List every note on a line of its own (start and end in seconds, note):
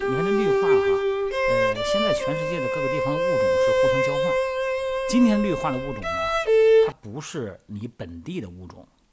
0.00 1.31 G4
1.31 1.75 C5
1.75 2.19 D5
2.19 6.02 C5
6.02 6.45 E5
6.45 6.89 A4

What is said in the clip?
你看这绿化哈，呃，现在全世界的各个地方物种是互相交换。今天绿化的物种呢，它不是你本地的物种。